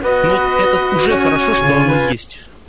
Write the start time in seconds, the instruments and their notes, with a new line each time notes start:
0.00 double bass B3, cello F#4, flute B4, oboe D#5
1.08 double bass C#4, flute C#5, oboe G#5
1.61 double bass C#3, cello F4
1.87 flute B4